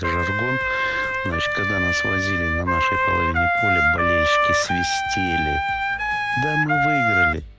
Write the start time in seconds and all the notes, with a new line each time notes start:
0.03 C5
1.31 D5
2.66 C5
3.33 F5
3.97 D5
4.68 G5
5.98 G#5
6.68 F5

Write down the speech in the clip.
за жаргон, значит, когда нас возили на нашей половине поля, болельщики свистели. Да, мы выиграли.